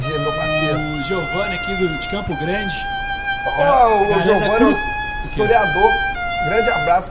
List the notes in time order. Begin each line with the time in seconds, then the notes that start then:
0.01 D#5
0.75 F5
2.30 G5
3.85 G#5
5.37 G5
6.14 F5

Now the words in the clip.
Gino, meu parceiro. O Giovanni aqui do, de Campo Grande. Ó, Galera o Giovanni é Cruz. um historiador. Grande abraço